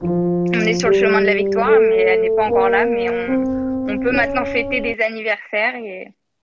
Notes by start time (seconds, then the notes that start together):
0.02 F3
0.84 G3
1.64 A3
2.47 A#3
3.27 C4
4.11 C#4